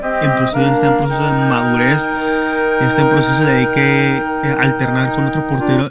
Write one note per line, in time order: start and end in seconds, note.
0.00 0.53 C4
0.00 0.51 C4
0.00 0.52 G4
0.00 0.53 D#5
0.51 1.07 A#3
0.51 1.04 D4
0.51 5.82 A#4
0.51 1.06 F5
1.07 5.57 D#4
1.07 2.13 D#4
1.07 5.82 G5
2.13 4.79 D#3
4.80 5.59 D#4
5.57 5.82 D4
5.57 5.82 F4